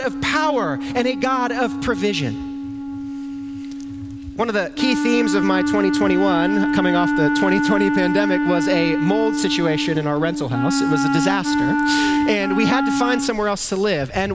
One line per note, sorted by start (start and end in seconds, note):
0.00 4.75 C#4
4.75 10.47 D4
10.49 11.42 C#4
11.42 12.37 D4
12.37 13.32 C#4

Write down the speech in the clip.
of power and a God of provision. One of the key themes of my 2021, coming off the 2020 pandemic, was a mold situation in our rental house. It was a disaster. And we had to find somewhere else to live. And